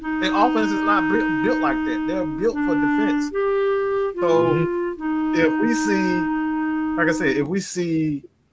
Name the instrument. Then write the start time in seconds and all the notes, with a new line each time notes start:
clarinet
0.00 D#4
2.51 D4
3.31 G4
4.13 F4
4.97 D#4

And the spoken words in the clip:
Their offense is not built, built like that. They're built for defense. So Mhm. if we see, like I said, if we see